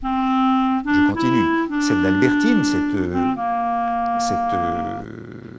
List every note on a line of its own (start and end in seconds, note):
0.02 0.84 C4
0.84 1.12 D4
1.13 1.68 E4
1.68 3.08 D4
3.10 3.35 C4
3.35 5.03 A#3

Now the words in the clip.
Je continue. Cette d'Albertine, cette, cette,